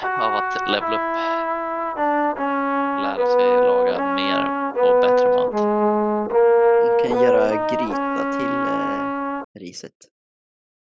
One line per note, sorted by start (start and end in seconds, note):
0.03 0.80 F#4
0.80 1.96 E4
1.96 2.35 D4
2.36 3.15 C#4
3.16 3.95 B3
3.95 4.74 C#4
4.74 5.50 B3
5.50 6.29 G#3
6.31 7.10 A#3
7.12 7.49 B3
7.49 7.89 D#4
7.90 9.44 C#4